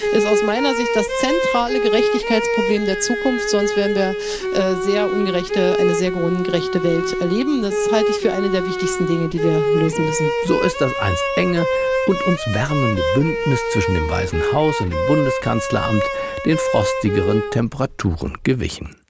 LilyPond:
\new Staff \with { instrumentName = "violin" } { \time 4/4 \tempo 4 = 109 gis'4 ais'4 c''4 gis'4 | ais'4 gis'2. | fis'2 gis'4 fis'4~ | fis'2 gis'4 fis'4~ |
fis'4 gis'4 ais'4 b'8 cis''8~ | cis''4 c''4 cis''8 dis''8 cis''8 c''8 | ais'2 gis'8 ais'8 c''4 | cis''2 c''4 gis'4 | }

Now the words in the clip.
ist aus meiner Sicht das zentrale Gerechtigkeitsproblem der Zukunft. Sonst werden wir äh, sehr ungerechte, eine sehr ungerechte Welt erleben. Das halte ich für eine der wichtigsten Dinge, die wir lösen müssen. So ist das einst enge und uns wärmende Bündnis zwischen dem Weißen Haus und dem Bundeskanzleramt den frostigeren Temperaturen gewichen.